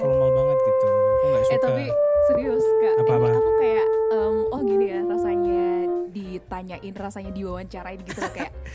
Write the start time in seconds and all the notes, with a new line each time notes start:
0.00 C5
1.86 D5
2.43 A4
4.58 G4
4.89 F4